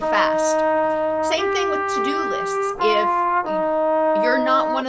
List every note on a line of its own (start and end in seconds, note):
0.00 1.37 D#4
1.37 2.75 G4
2.79 3.45 F4
3.45 4.82 D#4